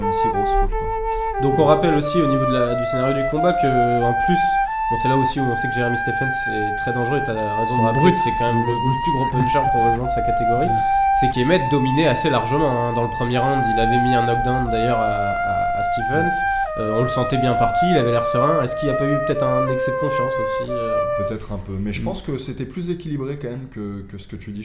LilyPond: \new Staff \with { instrumentName = "flute" } { \time 4/4 \tempo 4 = 90 a'8 g'8 a'4 g'4 d''4 | e''4 f''4 g''4 a''4 | g''2. a''4~ | a''4 ais''4 a''8 g''8 f''4 |
g''4 a''2. | g''2 f''2 | g''4 dis''4 f''4 d''4 | dis''4 d''8 c''4. d''4 | }